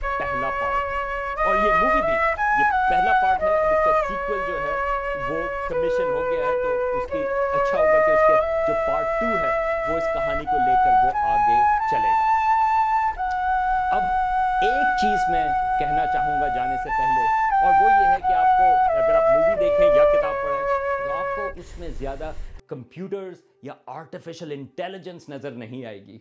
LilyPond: \new Staff \with { instrumentName = "flute" } { \time 4/4 \tempo 4 = 89 cis''2 dis''4 e''8 gis''8 | fis''4 dis''4 cis''2~ | cis''8 b'2 cis''4 dis''8~ | dis''8 e''2. fis''8~ |
fis''8 gis''4 a''2 fis''8~ | fis''1~ | fis''4 a''4 g''4 fis''4 | e''4 d''4 cis''2 | }